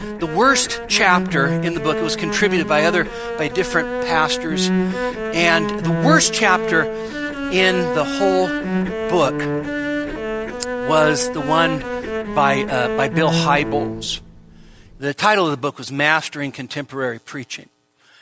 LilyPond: \new Staff \with { instrumentName = "cello" } { \time 4/4 \tempo 4 = 137 gis8 ais8 b8 ais8 gis8 fis8 e4 | a4 gis8 fis8 gis4 ais4 | b2~ b16 fis4 b8 a16~ | a16 gis4 e4 a4.~ a16~ |
a16 d'8 cis'8 b4 cis'4 d'8 fis16~ | fis16 a8. d4 d'4 dis'16 a8. | b2 c'4 b8 a8 | gis4 a4 e4 a,4 | }